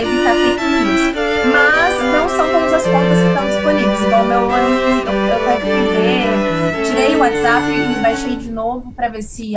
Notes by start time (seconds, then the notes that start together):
0.00 D4 F4 D5 A#5
0.56 C#4 E4 E5 A5
0.84 G5
1.13 D4 A4 D5 F5
1.41 C4
1.72 B3 G4 G5
1.98 F5
2.24 C4 C5 E5
2.83 F3 A4 D5
3.36 G3 G4 B4
4.49 C4 C5 E5
5.05 G3 B4 D5
5.32 A3
5.61 G3 D4 A4
5.90 F#3
6.18 G3 B4 E5
6.49 E3
6.71 A3 C#4 A4
7.30 D3 D4 F#5
7.87 C#4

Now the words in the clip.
evitar fake news. Mas não são todas as contas que estão disponíveis. Igual o meu, eu, não, eu, eu até fui ver, tirei o WhatsApp e baixei de novo para ver se